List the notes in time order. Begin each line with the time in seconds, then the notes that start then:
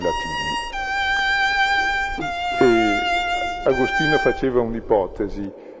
0.00 A#5
0.72 G5
2.20 F5
3.70 G5